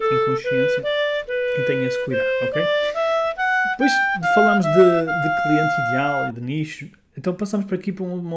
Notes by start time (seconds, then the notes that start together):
0.00 A4
0.44 B4
0.83 D5
1.27 B4
2.10 C5
2.52 D5
2.94 E5
3.36 F#5
3.79 G5
4.21 F5
4.62 E5
5.06 F5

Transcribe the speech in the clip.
em consciência e tenha esse cuidado, ok? Depois falamos de, de cliente ideal e de nicho, então passamos por aqui para uma